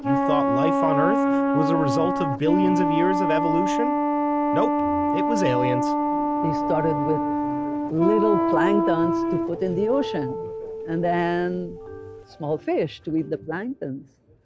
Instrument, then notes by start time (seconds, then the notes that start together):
saxophone
0.00 C#4
2.39 D4
7.94 E4
9.50 A4